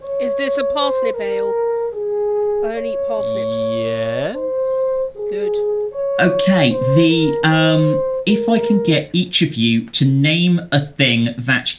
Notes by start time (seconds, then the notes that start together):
0.00 C#5
0.79 C5
1.13 A#4
1.92 G#4
2.73 C#5
4.32 C5
5.15 G#4
5.92 C#5
6.70 C5
7.09 A#4
7.49 C5
8.26 A#4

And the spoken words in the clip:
Is this a parsnip ale? I only eat parsnips. Yes. Good. okay, the um, if I can get each of you to name a thing that